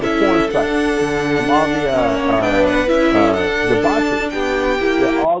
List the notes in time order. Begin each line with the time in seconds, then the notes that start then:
0.00 C#4 E4 A4 E5
0.49 D4 F#5
1.00 D3
1.44 D4
1.89 A#3 C#4
1.96 C#5
2.40 B3 D4 B4 G5
2.67 F#5
2.87 C#4 E4 E5
3.12 A4
3.33 D4 F#5
3.81 A5
4.29 B3 G4 G5
4.79 A#3 E4